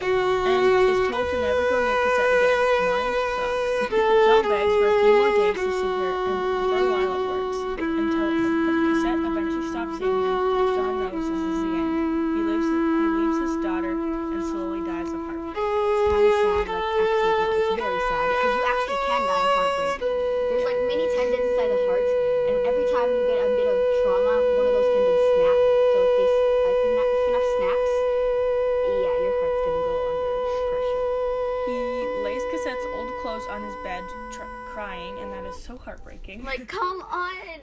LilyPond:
\new Staff \with { instrumentName = "violin" } { \time 4/4 \tempo 4 = 54 fis'4 b'2~ b'8 a'8 | gis'4 fis'2 e'4~ | e'4 fis'4 e'2~ | e'2 gis'4 a'4 |
b'4 cis''4 b'2~ | b'1~ | b'1~ | b'1 | }